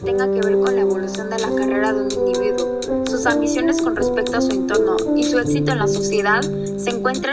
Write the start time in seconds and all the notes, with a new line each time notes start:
0.01 G3
1.45 C4
2.15 B3
2.88 C4
3.25 D4
3.60 E4
3.99 B3
4.34 C4
4.71 A3
5.05 D4
5.44 D3
5.79 G3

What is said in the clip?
tenga que ver con la evolución de la carrera de un individuo, sus ambiciones con respecto a su entorno y su éxito en la sociedad se encuentra